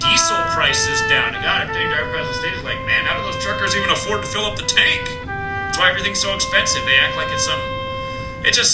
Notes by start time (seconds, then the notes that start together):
0.01 E4
0.66 A4
1.32 G4
1.66 A4
1.97 B4
2.64 C5
4.60 B4
5.26 G4
5.94 C5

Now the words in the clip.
diesel prices down. And God, every you drive past the state, is like, man, how do those truckers even afford to fill up the tank? That's why everything's so expensive. They act like it's some. It's just